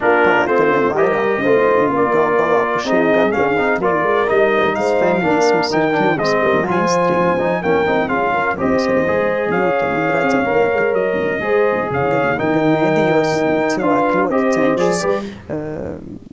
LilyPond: <<
  \new Staff \with { instrumentName = "trumpet" } { \time 4/4 \tempo 4 = 126 ais'4 c''4 dis''2 | d''2 dis''4 f''4 | d''4 dis''4 f''2 | g''4 dis''4 gis''2 |
g''4 f''4 dis''2 | f''2. dis''4~ | dis''4 f''4 g''2~ | g''4 f''4 dis''4 d''4 | }
  \new Staff \with { instrumentName = "horn" } { \time 4/4 f'2 ais'4 c''4 | ais'2 gis'2 | ais'2 c''4 ais'4~ | ais'4 gis'8 ais'8 c''2 |
ais'4 gis'8 ais'8 c''2 | cis''1 | c''4 cis''4 ais'2~ | ais'4 b'4 c''4. b'8 | }
  \new Staff \with { instrumentName = "trombone" } { \time 4/4 d'4 c'4 g'4 f'4~ | f'2 dis'4 cis'8 dis'8 | f'4 dis'2 d'4 | dis'8 d'8 c'4 f'4. dis'8 |
cis'8 dis'8 f'4 g'4 gis'4~ | gis'2 ais'2 | gis'2 dis'2~ | dis'4 f'4 g'4 gis'8 g'8 | }
  \new Staff \with { instrumentName = "tuba" } { \time 4/4 ais4 a4 g4 a4 | ais2 c'4 cis'8 c'8 | ais8 gis8 g4 gis8 f8 ais4 | dis4 gis8 g8 f2 |
ais8 c'8 cis'4 c'4 gis4 | cis'4. c'8 ais8 gis8 fis4 | gis4 cis4 dis2 | dis'4 d'4 c'4 f8 g8 | }
>>